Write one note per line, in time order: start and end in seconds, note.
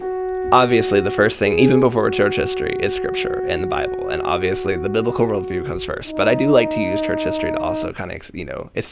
0.00 1.36 F#4
1.42 1.88 G#4
1.88 6.04 F#4
6.04 7.90 D#4